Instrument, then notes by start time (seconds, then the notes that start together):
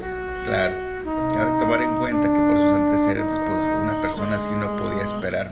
bassoon
0.00 F#4
1.05 D#4
2.10 D4
3.16 D#4
4.16 G#3